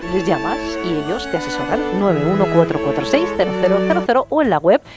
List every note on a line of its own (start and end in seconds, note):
0.00 1.35 A3
0.00 1.02 E4
0.00 1.35 C#5
0.00 0.68 A5
0.72 2.01 F#5
1.03 1.20 D4
1.21 1.36 C#4
1.35 2.06 B3
1.35 2.04 D4
1.35 1.69 B4
1.69 2.02 A4
2.01 3.41 E4
2.01 2.72 G#4
2.01 2.68 E5
2.07 2.70 E3
2.70 3.04 A3
2.70 4.06 A4
2.70 3.38 C#5
3.05 3.38 G#3
3.38 4.06 F#3
3.38 4.06 F#4
3.38 4.06 D5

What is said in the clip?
Les llamas y ellos te asesoran 914460000 o en la web